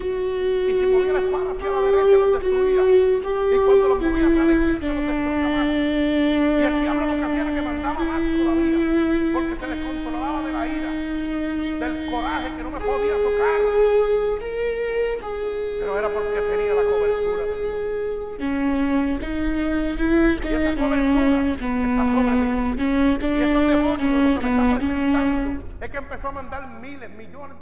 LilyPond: \new Staff \with { instrumentName = "viola" } { \time 4/4 \tempo 4 = 75 fis'2 g'4 fis'4 | g'4 e'4 d'2~ | d'2 e'2 | dis'1 |
gis'2 ais'4 gis'4~ | gis'2. cis'4 | dis'4 e'8 dis'8 cis'4 b4~ | b8 cis'8 d'4 cis'8 b8 cis'4 | }